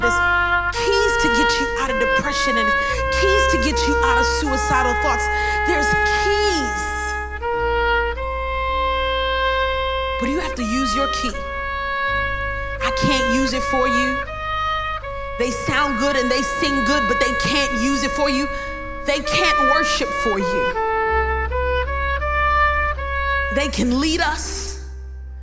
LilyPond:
\new Staff \with { instrumentName = "oboe" } { \time 4/4 \tempo 4 = 81 f'4 ais'4. c''8 cis''4 | c''4 ais'4 gis'2~ | gis'2 ais'4 c''4~ | c''2~ c''16 dis''4 cis''8.~ |
cis''4~ cis''16 c''4 cis''4 dis''8.~ | dis''16 cis''2.~ cis''8.~ | cis''2 d''4 cis''8 b'8 | a'4 b'8 cis''8 d''4 cis''4 | }